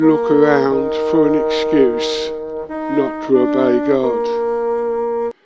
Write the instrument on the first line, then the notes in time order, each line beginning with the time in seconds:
bassoon
0.00 A#3
0.69 D#3
2.68 D#4
3.32 D4
4.01 A#3